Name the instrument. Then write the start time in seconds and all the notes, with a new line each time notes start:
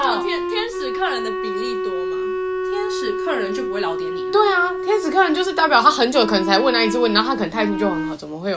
clarinet
0.00 F4
0.68 F#4
6.11 E4
7.52 D#4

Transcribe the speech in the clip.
那天天使客人的比例多吗？天使客人就不会老点你。对啊，天使客人就是代表他很久可能才问那一次问，然后他可能态度就很好，怎么会有？